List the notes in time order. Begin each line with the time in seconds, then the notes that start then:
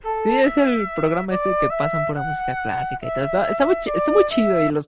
0.04 A4
0.42 E5
1.29 D5
1.69 E5
2.14 F#5
3.01 E5
3.86 D5
4.30 E5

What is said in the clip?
Sí, es el programa este que pasan pura música clásica y todo. Está, está, muy, está muy chido y los